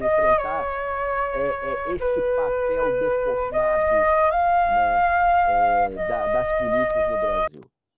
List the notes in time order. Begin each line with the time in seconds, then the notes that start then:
0.00 D#5
0.38 C#5
2.00 B4
3.52 D#5
4.30 F5
5.95 D#5